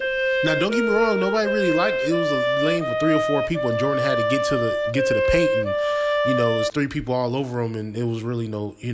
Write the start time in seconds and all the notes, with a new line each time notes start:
0.00 C5
0.69 A#4
1.43 C5
2.10 D5
2.79 D#5
3.54 D5
4.94 C5
5.64 D5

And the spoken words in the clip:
Now, don't get me wrong. Nobody really liked it. Was a lane for three or four people, and Jordan had to get to the get to the paint, and you know, it was three people all over him, and it was really no, you